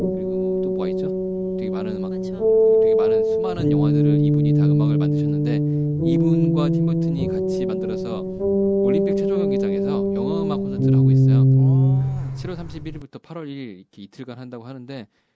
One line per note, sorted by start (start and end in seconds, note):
0.00 2.38 F#3
2.38 3.58 A3
3.59 5.98 D3
5.98 7.18 E3
7.19 8.38 F#3
8.38 10.78 G3
10.78 11.98 C3